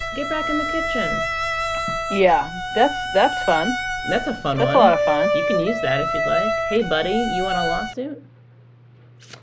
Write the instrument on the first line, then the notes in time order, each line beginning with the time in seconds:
violin
0.00 E5
2.27 F#5
4.56 D5
5.65 E5
6.80 F#5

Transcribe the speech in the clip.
Get back in the kitchen. Yeah, that's that's fun. That's a fun That's one. a lot of fun. You can use that if you'd like. Hey, buddy, you want a lawsuit?